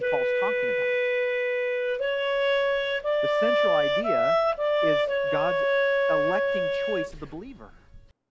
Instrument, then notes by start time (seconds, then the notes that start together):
clarinet
0.00 B4
1.99 C#5
3.03 D5
4.03 E5
4.57 D5
5.08 C#5